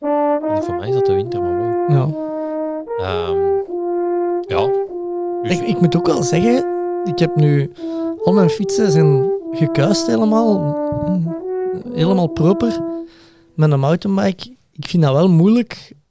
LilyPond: \new Staff \with { instrumentName = "horn" } { \time 4/4 \tempo 4 = 147 d'4 dis'8 f'8 g'4 f'4~ | f'4 dis'2 ais'8 gis'8 | g'4 f'2 g'4 | f'1~ |
f'2. e'4 | a'4 g'2 e'4~ | e'4 d'2~ d'8 e'8 | fis'4 b4 e'2 | }